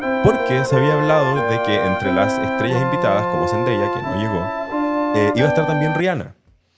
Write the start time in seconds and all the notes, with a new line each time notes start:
0.00 C4 E4 C5 G5
0.36 A#3
0.67 A3 F4 A5
1.35 A#3 D5 G5
2.03 C4 E4 C5
2.67 F3 F4 A5
3.35 F4
4.02 C#4 E4 E5
4.70 D4 F4 D5
5.37 B3 D4 G5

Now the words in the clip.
Porque se había hablado de que entre las estrellas invitadas, como Zendaya, que no llegó, eh, iba a estar también Rihanna.